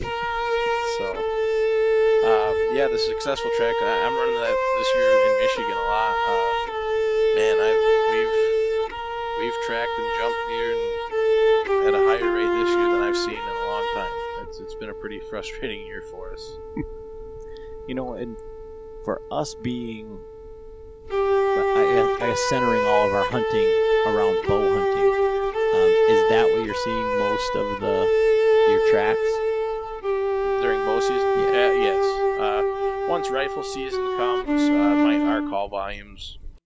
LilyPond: \new Staff \with { instrumentName = "violin" } { \time 4/4 \tempo 4 = 54 ais'4 a'2 ais'4 | c''4 ais'4 a'2 | ais'2 a'8 g'8 f'4 | ais'4 a'2.~ |
a'2. g'4 | b'4 a'4 g'4 a'4 | b'4 a'2 g'4~ | g'2~ g'8 fis'8 d'4 | }